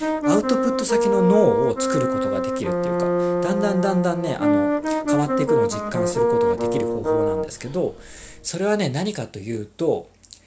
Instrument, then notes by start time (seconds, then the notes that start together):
bassoon
0.00 D#4
0.21 D4
0.42 C4
0.88 A#3
1.74 C4
2.63 F3
4.38 D4
4.82 D#4
5.05 D4
5.27 C4
5.46 A#3
5.70 G#3
5.92 F3
6.13 A#3
6.56 A#2
7.03 D#3